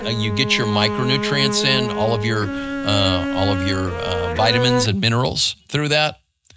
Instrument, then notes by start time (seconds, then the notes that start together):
cello
0.00 G#3
2.43 C#4
3.87 A#3
4.37 B3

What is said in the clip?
Uh, you get your micronutrients in, all of your uh, all of your uh, vitamins and minerals through that.